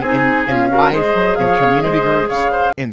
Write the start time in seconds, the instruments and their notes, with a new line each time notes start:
0.00 bassoon C4, clarinet D#4, oboe G#4, flute G#5
0.46 bassoon C#4, clarinet F4, flute F5
0.69 clarinet F#4, oboe A#4
0.91 bassoon G#3, clarinet G#4, oboe C5, flute D#5
1.14 bassoon F#3
1.35 bassoon F3, oboe C#5, flute F5
1.59 bassoon C#3
1.81 bassoon G#3, oboe C5, flute D#5
2.28 bassoon C#3, oboe C#5, flute F5
2.51 oboe C5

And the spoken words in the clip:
in, in life, in community groups, in